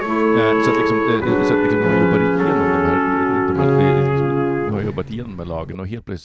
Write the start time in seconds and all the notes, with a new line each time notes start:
0.00 A3 E4 A4 C#5
0.60 G#3
1.20 F#3 D4 G#4 B4
1.81 F3 C#4
2.38 F#3 A4
2.99 F#4
3.56 C#3 G#4
4.15 F4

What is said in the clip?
Eh, så att, liksom, eh, så att liksom när man jobbar igenom de här, de här eh, liksom, nu har jag jobbat igenom de här lagen och helt plötsligt